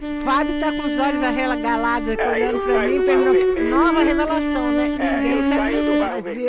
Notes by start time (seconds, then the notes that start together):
0.00 D4
2.14 A4
2.51 G4
2.84 F#4
3.55 E4
4.29 D4
5.00 C#4
5.70 D4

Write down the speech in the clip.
Fábio tá com os olhos arregalados aqui, É, olhando saio mim, perguntando. Vermelho, Nova eu- revelação, né? É, Ninguém sabia disso, mas Vermelho.